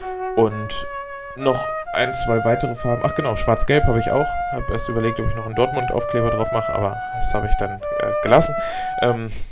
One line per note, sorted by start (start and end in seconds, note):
0.00 0.45 F#4
0.49 1.38 C#5
1.38 1.84 D#5
1.85 2.75 F5
2.75 3.66 D#5
3.70 4.57 F5
4.57 5.49 C#5
5.49 5.95 F#5
5.96 6.38 D5
6.38 6.84 E5
6.87 7.78 F#5
7.80 8.25 D5
8.25 8.70 E5
8.70 9.16 F#5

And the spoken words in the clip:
und noch ein, zwei weitere Farben. Ach genau, schwarz-gelb habe ich auch. Habe erst überlegt, ob ich noch einen Dortmund-Aufkleber drauf mache, aber das habe ich dann äh, gelassen. Ähm,